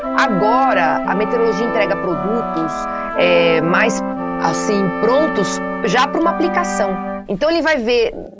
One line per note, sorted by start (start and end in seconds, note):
0.00 2.07 C4
0.00 1.03 C4
0.00 1.03 E4
0.00 1.05 E5
1.03 1.55 F#3
1.03 2.07 A4
1.03 3.12 D5
1.58 2.09 E3
2.07 2.59 F#3
2.07 3.12 B3
2.07 4.14 E4
2.59 3.10 G#3
3.12 3.63 A3
3.12 6.22 C4
3.12 4.14 C5
3.64 4.16 G3
4.14 5.17 F3
4.14 6.23 A4
4.14 7.25 D5
5.17 6.20 F#3
6.22 7.25 G3
6.22 7.25 B3
6.22 7.27 G4